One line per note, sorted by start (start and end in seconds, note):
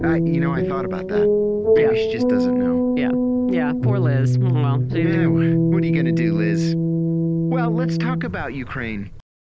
0.00 0.55 E3
0.55 1.09 F#3
1.09 1.63 G#3
1.63 2.18 A3
2.18 3.81 B3
3.81 4.90 B2
4.93 8.20 E3